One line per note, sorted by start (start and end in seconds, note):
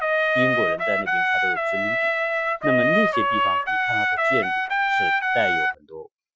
0.00 0.78 D#5
0.79 1.05 E5
1.05 1.56 F#5
1.56 2.60 E5
2.61 3.12 D#5
3.12 3.65 C#5
3.66 4.17 F#5
4.17 4.42 E5
4.42 4.68 F#5
4.69 5.21 G5
5.21 5.73 F#5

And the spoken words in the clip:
英国人在那边开拓的殖民地，那么那些地方你看到的建筑是带有很多